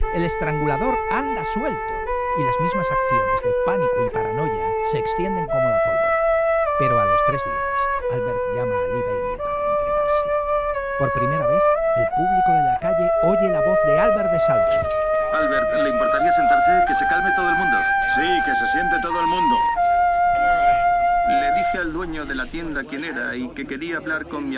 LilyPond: \new Staff \with { instrumentName = "flute" } { \time 4/4 \tempo 4 = 88 a'2. b'4 | c''4 b'4 a'2 | e''4.~ e''16 d''4 cis''4 b'16~ | b'4.~ b'16 d''2 cis''16~ |
cis''8. d''8 e''8 fis''4 e''4 dis''16~ | dis''8. e''4 dis''2 f''16~ | f''8. g''2.~ g''16 | ais''4 f''2. | }